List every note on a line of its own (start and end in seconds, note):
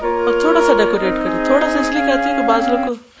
0.00 0.97 A#3
0.00 0.97 F4
0.00 1.21 A#4
0.00 0.95 C#5
0.95 1.94 C4
0.95 1.95 D#4
0.95 1.92 D#5
1.24 2.89 G#4
1.93 2.89 C#4
1.93 2.43 C#4
1.93 2.89 F5
2.44 2.89 C4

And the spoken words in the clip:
اور تھوڑا سا ڈیکوریٹ کریں۔ تھوڑا سا اس لیے کہتی ہوں کہ بعض لوگ کو